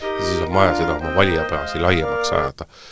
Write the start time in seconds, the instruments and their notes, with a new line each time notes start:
0.00 bassoon D#4, clarinet G4 D#5, flute A#4
0.48 bassoon D4, clarinet F4 F5
0.98 bassoon C4, clarinet C5 G5, flute D#5
1.28 bassoon A#3
1.49 bassoon G#3, clarinet F5
2.00 bassoon A#3, clarinet A#4, flute D5
2.28 clarinet G#4